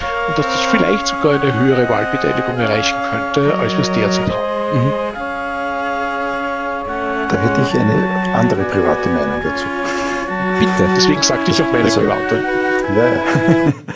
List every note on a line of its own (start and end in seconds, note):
0.00 0.40 A#3
0.00 0.84 A#4
0.00 1.67 C#5
0.00 1.27 F5
0.40 0.83 C4
0.87 1.72 C#4
0.87 3.42 G#4
1.30 2.55 F#5
1.69 2.57 C4
1.69 2.55 D#5
2.55 3.43 C#4
2.55 4.27 C#5
2.55 3.41 F5
3.42 4.29 F#3
3.42 4.28 A#4
3.42 5.13 D#5
4.27 5.15 G#3
4.27 6.87 G#4
4.27 5.12 C5
5.13 6.85 C#4
5.13 8.57 C#5
5.13 6.84 F5
6.85 7.28 A3
6.85 7.70 C#4
6.85 7.69 F#5
7.29 7.70 G#3
7.69 8.55 F#3
7.69 9.41 F#4
7.69 8.55 A5
8.55 9.41 B3
8.55 9.42 D5
8.55 10.28 G#5
9.42 10.28 C#4
9.42 10.26 F4
9.42 12.42 C#5
10.26 11.15 F#3
10.26 11.12 F#4
10.26 11.13 A5
11.13 12.00 C#4
11.13 11.99 E4
11.13 11.99 G#5
12.00 12.86 D#4
12.00 12.82 F#4
12.00 12.82 F#5
12.43 13.70 B4
12.82 13.68 E4
12.82 13.70 E4
12.82 13.67 G#5